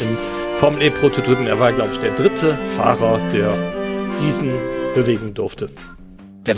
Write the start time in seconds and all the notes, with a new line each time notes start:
0.00 A#3 D4 F4 D5
0.72 B3 G4 G5
1.10 F5
1.49 C4 E5
1.84 B3
2.24 A3 A4
2.58 G3
2.98 F3 D5
3.71 G3 B3 G4
4.08 F4
4.43 C3 G3 E4 C5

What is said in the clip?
im Formel E Prototypen. Er war, glaube ich, der dritte Fahrer, der diesen bewegen durfte. Wer